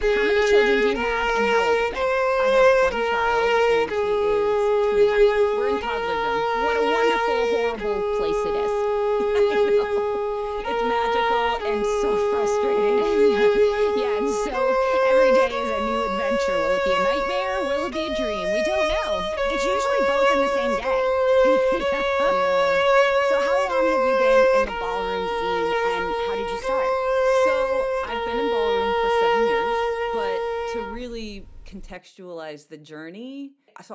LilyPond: \new Staff \with { instrumentName = "violin" } { \time 4/4 \tempo 4 = 62 gis'4 ais'4 c''4 ais'4 | gis'2 ais'2 | gis'2. ais'4 | gis'2. c''4 |
cis''2~ cis''8 dis''4. | cis''4. c''4 cis''4.~ | cis''8 c''4 ais'2 c''8~ | c''4 ais'2. | }